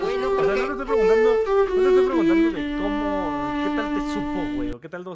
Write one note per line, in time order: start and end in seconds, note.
0.00 0.84 G4
0.87 1.46 A4
1.46 1.67 G4
1.67 2.10 F#4
2.12 2.54 E4
2.55 4.73 D4